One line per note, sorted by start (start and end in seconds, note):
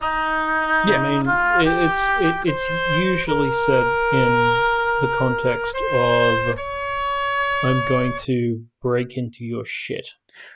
0.00 1.24 D#4
1.25 1.64 F4
1.64 2.46 G4
2.47 3.27 C5
3.27 5.73 A#4
5.73 6.55 C5
6.56 8.20 C#5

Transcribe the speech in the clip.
Yeah. I mean, it, it's it, it's usually said in the context of I'm going to break into your shit.